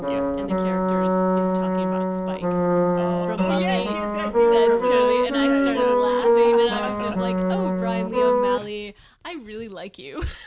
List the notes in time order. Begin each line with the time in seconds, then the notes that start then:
0.00 C#3
0.48 F#3
2.40 F3
3.36 F#3
3.84 G#3
4.32 A#3
4.79 B3
5.29 C#4
5.74 B3
6.22 A#3
6.68 G#3
7.13 F#3
8.11 B3